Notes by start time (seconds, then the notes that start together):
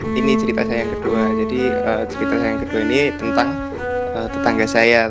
0.02 A3
0.78 G#3
1.08 A3
1.56 B3
2.12 C#4
2.67 D4
3.19 C#4
3.77 B3
4.28 C#4